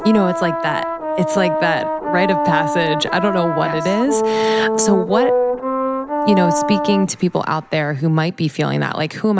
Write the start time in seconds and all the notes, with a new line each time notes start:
0.00 E4
1.00 D#4
2.03 D4
3.06 E4
4.05 A3
5.07 B3
5.58 C4
6.06 D4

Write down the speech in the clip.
You know, it's like that. It's like that rite of passage. I don't know what yes. it is. So what you know, speaking to people out there who might be feeling that, like, who am